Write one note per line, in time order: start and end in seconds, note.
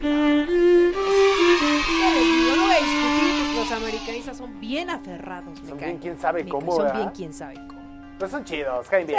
0.02 0.47 D4
0.47 0.93 F4
0.94 1.38 G4
1.38 1.59 F4
1.59 1.82 D4
1.87 2.78 E4
2.78 3.69 D4
3.69 8.77 C#4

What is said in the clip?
Ay, verdad. ¿Qué les digo? No voy a discutir porque los americanistas son bien aferrados. son bien quién sabe cómo, Son bien quién sabe cómo. Pues son chidos, caen bien.